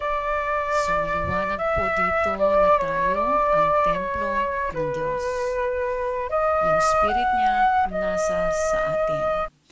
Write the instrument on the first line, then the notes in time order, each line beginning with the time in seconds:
flute
0.00 D5
1.58 E5
2.38 D5
2.78 C#5
3.14 D5
3.93 C#5
4.74 B4
6.29 D#5
7.07 F#5
7.90 D#5